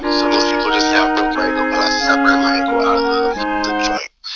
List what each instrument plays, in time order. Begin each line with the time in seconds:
0.00 bassoon D4, clarinet F4, oboe A#4, flute G#5
0.66 bassoon D#4, clarinet D#4, flute F#5
1.34 bassoon C4, oboe G#4, flute G#5
1.99 clarinet C#4, bassoon C#4, flute F5
2.67 bassoon A#3, oboe A#4
3.02 flute F#5
3.31 bassoon G#3, clarinet D#4, oboe C5, flute G#5
3.66 flute F#5